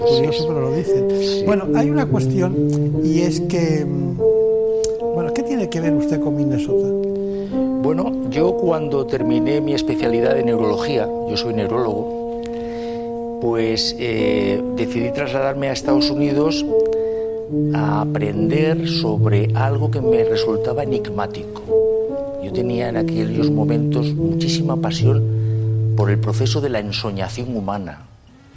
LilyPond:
\new Staff \with { instrumentName = "tuba" } { \time 4/4 \tempo 4 = 72 ais4 g4 d8 c8 d8 dis8 | f4 a4 ais4 d'4 | g4 c'4 ais4 dis'4 | ais1~ |
ais4 b4 cis'4 d'4 | a4 d4 e4 a,4 | a4 gis4 a8 cis'8 fis8 e8 | d4 e4 a,2 | }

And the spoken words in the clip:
Es curioso, pero lo dicen. Bueno, hay una cuestión y es que, mm, bueno, ¿qué tiene que ver usted con Minnesota? Bueno, yo cuando terminé mi especialidad de neurología, yo soy neurólogo, pues eh, decidí trasladarme a Estados Unidos a aprender sobre algo que me resultaba enigmático. Yo tenía en aquellos momentos muchísima pasión por el proceso de la ensoñación humana.